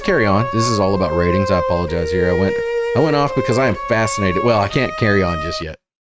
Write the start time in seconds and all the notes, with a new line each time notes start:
0.00 C#5
0.94 C5
1.87 A#4
3.26 C5
3.74 C#5
4.69 D#5